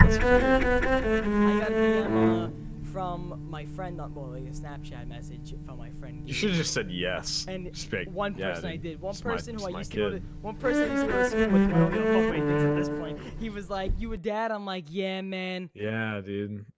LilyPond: \new Staff \with { instrumentName = "cello" } { \time 4/4 \tempo 4 = 146 a8 b8 c'8 b8 c'8 a8 gis4 | a4 a,4 d2~ | d1~ | d1~ |
d1~ | d1~ | d2 d'8 cis'8 b8 a8 | g8 e8 a4 d2 | }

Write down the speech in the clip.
That's no clue. weird. I have no clue. I got a DM uh from my friend, well, like a Snapchat message from my friend. You should have just said yes. And like, one "Yeah, person I did, one it's my- person who I used to go to, one person I used to go to school with, who I don't give a fuck what he thinks at this point. He was like, "You a dad?" I'm like, "Yeah, man." Yeah, dude.